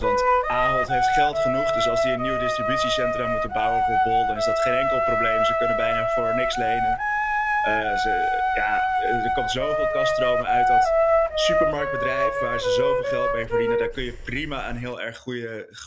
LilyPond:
\new Staff \with { instrumentName = "flute" } { \time 4/4 \tempo 4 = 138 b'4 dis''4 fis''4 e''4~ | e''4 dis''2. | fis''2 e''2~ | e''2. fis''4 |
gis''2 fis''2~ | fis''2 dis''2 | fis''4 e''4 dis''4 cis''4~ | cis''4 b'4 cis''4 ais'4 | }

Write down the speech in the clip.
Want Ahold heeft geld genoeg. Dus als die een nieuw distributiecentrum moeten bouwen voor Bol, dan is dat geen enkel probleem. Ze kunnen bijna voor niks lenen. Uh, ze, ja, er komt zoveel kaststromen uit dat supermarktbedrijf waar ze zoveel geld mee verdienen. Daar kun je prima een heel erg goede,